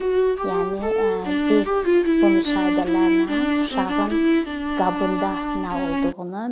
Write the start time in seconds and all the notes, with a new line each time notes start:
0.00 F#4
0.37 G4
0.82 A4
1.25 D4
1.65 G4
1.84 F4
2.04 E4
2.44 D4
2.87 E4
3.27 D4
3.70 C4
3.88 D4
4.10 E4
4.45 D4
5.71 C#4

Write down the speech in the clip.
Yəni biz bu müşahidələrlə uşağın qabında nə olduğunu